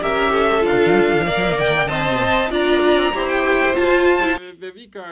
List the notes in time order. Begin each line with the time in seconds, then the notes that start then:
0.00 C#4 G4 A#4 E5
0.31 A4
0.59 D4 F4
0.65 F5
1.25 A#3 A#4 D5
1.59 G5
1.88 C4 C5 D#5 A5
2.49 D4 F4 D5 A#5
3.13 E4 G4 C5
3.28 G5
3.73 F4 A5
4.21 E4